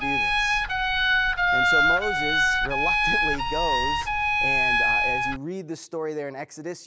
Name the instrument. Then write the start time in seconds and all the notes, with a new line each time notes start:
oboe
0.00 G#5
0.68 F#5
1.36 F5
2.00 F#5
2.70 G#5
3.38 A#5
4.05 G#5